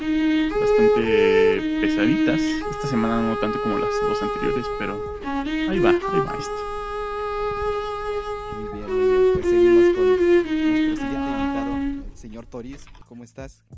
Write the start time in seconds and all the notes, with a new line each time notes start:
0.00 D#4
0.50 G#4
1.04 A4
1.56 D#4
2.60 G#4
5.23 C#4
5.45 D#4
5.74 F4
6.01 G4
6.26 G#4
8.87 F#4
9.43 F4
9.94 F#4
10.18 F4
10.44 D#4
10.97 C#4